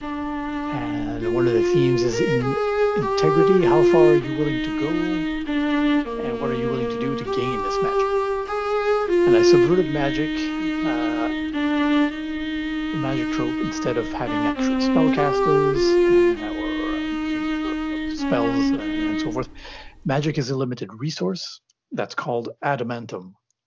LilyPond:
\new Staff \with { instrumentName = "viola" } { \time 4/4 \tempo 4 = 99 d'2 f'4. ais'8 | gis'4 g'4 f'4 dis'4~ | dis'4 d'4 ais2 | g'2 gis'4 f'4 |
dis'2. d'4 | dis'2.~ dis'8 d'8 | c'4 g'4 f'4 dis'4~ | dis'2 cis'4 dis'4 | }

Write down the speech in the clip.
And one of the themes is in integrity. How far are you willing to go? And what are you willing to do to gain this magic? And I subverted magic, uh, the magic trope, instead of having actual spellcasters uh, or uh, using spells and so forth. Magic is a limited resource that's called adamantum,